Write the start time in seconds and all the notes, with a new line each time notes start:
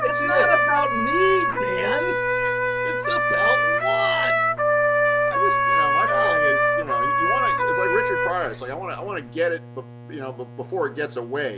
0.00 D5
0.75 C#5
1.55 B4
3.03 D5
3.80 E5
4.57 D5
5.32 C#5
6.07 D5
6.88 C#5
7.58 B4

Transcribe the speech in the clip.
It's That's not it. about need, man. It's about want. I just, you know, my Yeah. feeling is, you know, you, want to. It's like Richard Pryor. It's like I want to. I want to get it, bef- you know, be- before it gets away.